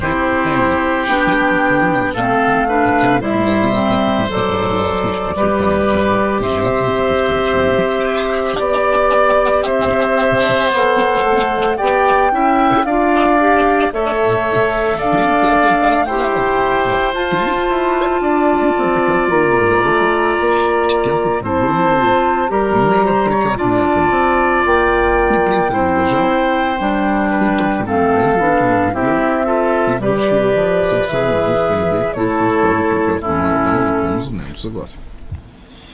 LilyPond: <<
  \new Staff \with { instrumentName = "flute" } { \time 4/4 \tempo 4 = 56 c''4 g''4 f''4 e''4 | d''2 e''2 | d''4 e''4 fis''4 g''4 | f''4 e''4 f''4 g''4 |
a''2 ais''2 | a''4 ais''4 a''4 g''4~ | g''2 f''4 e''4 | d''4 e''4 cis''4 a'4 | }
  \new Staff \with { instrumentName = "oboe" } { \time 4/4 g'2 a'8 b'8 c''4~ | c''4 b'4 c''2 | d''4 c''2 d''8 e''8 | d''4 cis''4 d''4 c''4~ |
c''4 d''2. | c''4 ais'8 c''16 cis''16 d''2 | c''4. b'8 a'4 g'8 a'8 | b'2 a'4 e'4 | }
  \new Staff \with { instrumentName = "clarinet" } { \time 4/4 e'4 d'4 c'8 d'8 e'8 c'8 | a'4 g'2.~ | g'2 a'4 g'8 e'8 | f'8 g'8 a'2 g'4 |
f'1 | e'8 f'8 g'4 f'2 | e'4 d'4 c'8 d'8 e'8 f'8 | g'4 gis'4 e'4 cis'4 | }
  \new Staff \with { instrumentName = "bassoon" } { \time 4/4 c'4 b4 a4 g4 | fis4 g4 c'2 | b4 c'4 b8 a8 b8 cis'8 | d'4 a4 d'4 e'4 |
f'8 e'8 d'8 c'8 ais8 a8 ais4 | c'4 g4 d'8 c'8 ais4 | c'4 g4 a8 b8 c'4 | g8 f8 e4 a4 a,4 | }
>>